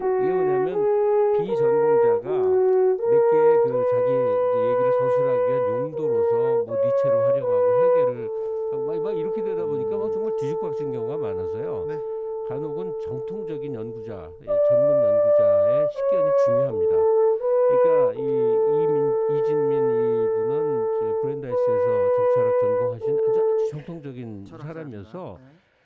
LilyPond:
\new Staff \with { instrumentName = "horn" } { \time 4/4 \tempo 4 = 81 fis'4 gis'4 ais'4 fis'4 | ais'4 b'2. | ais'4 cis''4 b'4 a'4~ | a'1~ |
a'2.~ a'8 d''8~ | d''4. cis''4 a'4 b'8~ | b'8 a'2.~ a'8~ | a'4 b'2 a'4 | }